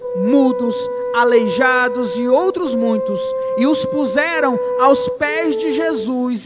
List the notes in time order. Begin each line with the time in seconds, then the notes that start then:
0.00 B4
2.62 C5
4.31 B4
5.24 A4